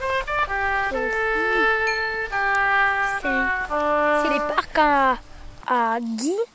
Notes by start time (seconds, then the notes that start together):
0.00 C5
0.26 D5
0.47 G4
0.93 A4
2.30 G4
3.22 F#4
3.68 D4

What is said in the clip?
Et aussi, c'est, c'est les parcs à, à Guy